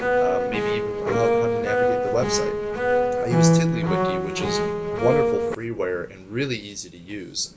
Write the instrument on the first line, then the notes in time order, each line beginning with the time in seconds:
double bass
0.00 B3
0.53 G#3
1.10 A#3
1.64 B3
2.20 G#3
2.76 B3
3.31 E3
3.87 F#3
4.43 G#3
4.97 A#3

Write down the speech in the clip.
um, maybe even how, how to navigate the website. I use TiddlyWiki, which is wonderful freeware and really easy to use.